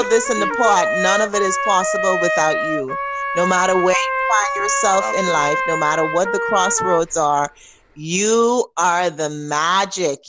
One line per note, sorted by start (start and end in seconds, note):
0.00 0.24 B4
0.24 0.50 C#5
0.50 0.75 A#4
0.75 1.27 D#5
1.32 1.79 C#5
1.79 2.84 D#5
2.88 3.92 C#5
3.92 4.41 C5
4.41 4.92 C#5
4.92 6.23 C5
6.24 6.76 A#4
6.76 7.02 A4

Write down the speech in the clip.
of this in the pot none of it is possible without you no matter where you find yourself Absolutely. in life no matter what the crossroads are you are the magic.